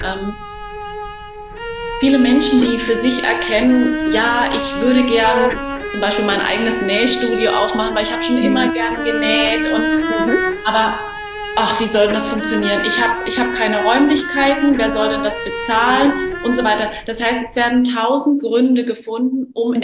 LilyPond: \new Staff \with { instrumentName = "cello" } { \time 4/4 \tempo 4 = 114 gis'2. ais'4 | gis'4 f'2 dis'4 | cis'2 b8 cis'8 gis'4 | fis'2. e'4~ |
e'4 d'4 dis'4 e'8 fis'8 | gis'2. cis'8 dis'8 | f'4 fis'2 f'8 dis'8 | cis'4 ais'4 gis'8 fis'8 f'4 | }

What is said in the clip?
Ähm, viele Menschen, die für sich erkennen, ja, ich würde gern zum Beispiel mein eigenes Nähstudio aufmachen, weil ich habe schon mhm. immer gern genäht und mhm. aber ach, wie soll denn das funktionieren? Ich habe ich hab keine Räumlichkeiten, wer soll denn das bezahlen und so weiter. Das heißt, es werden tausend Gründe gefunden, um mhm.